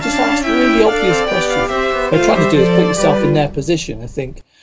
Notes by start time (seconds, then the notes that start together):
0.00 C#4 D4 F5 A5
0.42 E4 E5 G5
0.84 D4 A4 D5 F5
1.08 C4
1.26 B3 G4 G5
1.49 F5
1.68 C4 C5 E5
1.92 B3
2.12 A3 F4 F5
2.32 G3 G4 E5
2.54 F3 A4 D5
2.95 G3 G4 B4
3.20 F4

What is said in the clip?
Just ask really obvious questions. What we're trying to do is put yourself in their position and think,